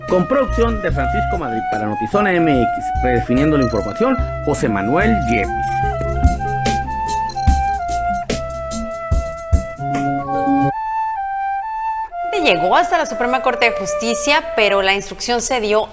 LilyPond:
\new Staff \with { instrumentName = "flute" } { \time 4/4 \tempo 4 = 129 dis''2 f''4 fis''4 | gis''8 fis''8 f''4 fis''4 dis''4 | e''2 f''4.~ f''16 g''16~ | g''8. e''8 f''8 g''4 a''4 g''16~ |
g''8. f''4 e''2~ e''16~ | e''4 f''4 g''4 a''4 | g''4 a''4 f''2 | e''4 d''2 e''4 | }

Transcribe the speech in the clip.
Con producción de Francisco Madrid para Notizona MX, redefiniendo la información, José Manuel Yepis. llegó hasta la Suprema Corte de Justicia, pero la instrucción se dio